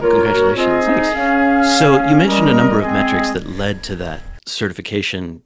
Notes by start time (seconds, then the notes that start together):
0.00 A#3 F4 A#4 C#5
0.29 F#4
0.54 C4 F4 G#4 D#5
0.82 D#4
1.13 C#4 F5
2.26 G3 A#4 D#5
2.81 G#3 C4 G#4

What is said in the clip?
Well, congratulations. Thanks. So you mentioned a number of metrics that led to that certification.